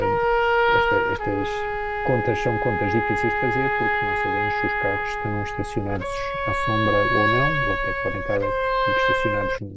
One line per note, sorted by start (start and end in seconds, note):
0.00 1.18 A#4
1.18 5.98 G#4
5.99 8.39 C#5
8.41 9.58 C5